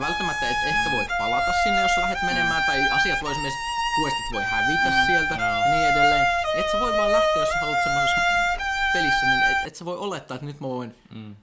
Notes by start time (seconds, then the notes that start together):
0.00 G#5
1.08 F5
2.14 G5
3.25 A#5
4.32 G5
5.38 F5
6.44 D#5
7.50 F5
8.58 G5